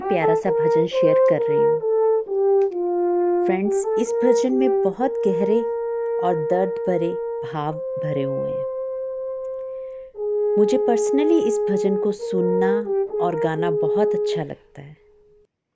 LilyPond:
\new Staff \with { instrumentName = "horn" } { \time 4/4 \tempo 4 = 133 g'8 a'8 ais'4 c''4 ais'4 | a'4 g'4 f'2 | g'8 a'8 ais'4 g'4 ais'4~ | ais'1~ |
ais'4 c''2.~ | c''2~ c''8 gis'4.~ | gis'2. ais'4~ | ais'8 g'8 gis'8 ais'8 gis'2 | }